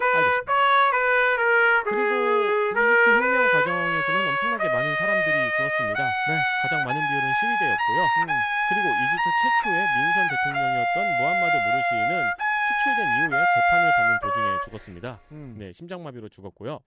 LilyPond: \new Staff \with { instrumentName = "trumpet" } { \time 4/4 \tempo 4 = 131 b'4 cis''4 b'4 ais'4 | gis'2 ais'4 b'4 | cis''2 dis''2~ | dis''4 fis''2 gis''4~ |
gis''4 ais''4 gis''2 | ais''4 gis''4. fis''8 f''4~ | f''2. gis''4~ | gis''4 f''2 cis''4 | }